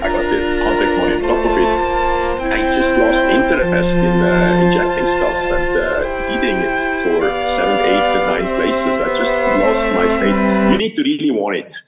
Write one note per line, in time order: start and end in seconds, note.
0.00 1.20 D4
0.00 2.41 F4
0.00 1.20 A#4
0.00 1.22 A#5
1.20 1.79 A3
1.20 7.20 C5
1.20 2.39 A5
1.79 2.37 A#3
2.37 3.57 C4
2.37 3.60 E4
2.37 3.59 G5
3.60 4.79 F3
3.60 6.00 F4
3.60 6.00 A5
4.79 5.99 F4
6.00 7.22 E4
6.00 9.61 G4
6.00 7.20 G5
7.20 8.40 B3
7.20 8.39 D5
7.20 8.38 F5
8.38 9.00 C4
8.38 10.20 C5
8.38 10.78 E5
9.01 9.60 B3
9.60 10.20 A3
9.60 10.79 C4
10.20 10.79 G3
10.20 10.79 B4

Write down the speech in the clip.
I got the contact money on top of it, I just lost interest in uh, injecting stuff and uh, eating for seven, eight, and nine places. I just lost my faith. You need to really want it.